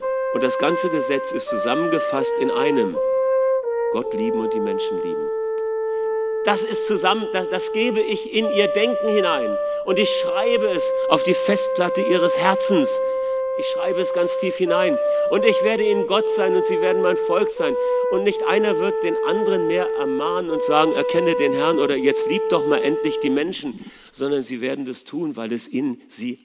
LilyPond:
\new Staff \with { instrumentName = "horn" } { \time 4/4 \tempo 4 = 82 c''2 d''4 ais'4 | c''4 ais'8 a'2~ a'8~ | a'2.~ a'8 d''8~ | d''4. c''2~ c''8~ |
c''1 | d''4 c''8 ais'8 a'2 | b'4 a'2. | b'2 a'2 | }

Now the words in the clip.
Und das ganze Gesetz ist zusammengefasst in einem. Gott lieben und die Menschen lieben. Das ist zusammen, das, gebe ich in ihr Denken hinein und ich schreibe es auf die Festplatte ihres Herzens. Ich schreibe es ganz tief hinein. Und ich werde ihnen Gott sein und sie werden mein Volk sein. Und nicht einer wird den anderen mehr ermahnen und sagen, erkenne den Herrn oder jetzt lieb doch mal endlich die Menschen, sondern sie werden das tun, weil es in sie